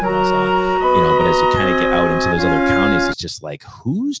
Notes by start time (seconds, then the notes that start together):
0.00 F#3 F#4 A#4 A#5
0.79 B3 D#5 B5
1.19 A#5
1.56 C4 G#5
2.36 C#4 F4 F5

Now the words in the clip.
from Wausau, you know. But as you kind of get out into those other counties, it's just like, who's